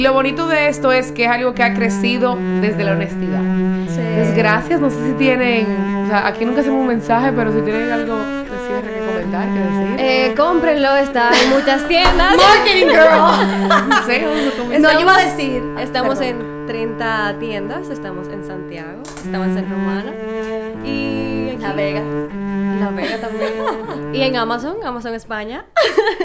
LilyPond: \new Staff \with { instrumentName = "cello" } { \time 4/4 \tempo 4 = 78 d2 g4 fis8 e8 | fis4 e4 d4 g4 | a4 d4 d'8 cis'8 b8 a8 | g4 a8 b8 cis'8 a8 d'8 cis'8 |
b8 a8 g4 a4 d4~ | d1~ | d4 fis8 g8 a4 a,4 | d4 g4 a4 d4 | }